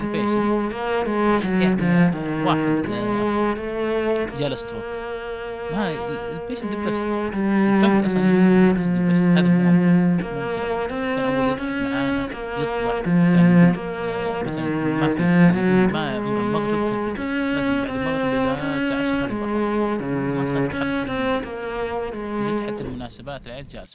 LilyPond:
\new Staff \with { instrumentName = "cello" } { \time 4/4 \tempo 4 = 84 gis4 ais8 gis8 fis8 f8 dis4 | gis4 a4 ais2~ | ais4~ ais16 gis4 g4 fis8.~ | fis16 f2 ais4 c'8.~ |
c'16 cis'4 ais4 f4 ais8.~ | ais16 dis4 f8 fis8 gis4.~ gis16 | cis'4 c'4 cis'4 gis4 | cis4 cis'8 c'8 ais4 gis4 | }